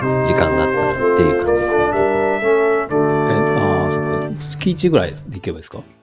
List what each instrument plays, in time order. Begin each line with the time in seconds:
0.00 tuba C3, trombone D#4, horn G4, trumpet C5
0.49 tuba C4
0.73 tuba A#3, trombone D4
0.95 tuba A3, trombone C4, horn F4
1.43 trombone A#3, tuba A#3, trumpet D5
1.68 tuba A3, trombone D4
1.92 tuba G3, horn A#4, trumpet E5
2.40 tuba A3, trombone C#4, horn A4
2.89 tuba D3, trombone A3, horn F#4, trumpet D5